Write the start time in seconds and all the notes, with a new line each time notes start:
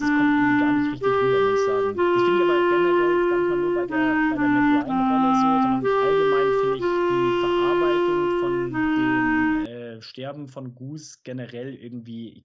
0.00 D4
1.00 G4
1.94 F4
3.88 D#4
4.35 D4
4.86 C4
5.81 G4
6.78 F4
8.70 D#4